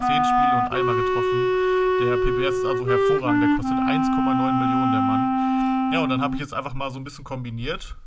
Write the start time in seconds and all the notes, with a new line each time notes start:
0.00 B3
0.71 F#4
2.84 G4
3.23 D4
3.60 C4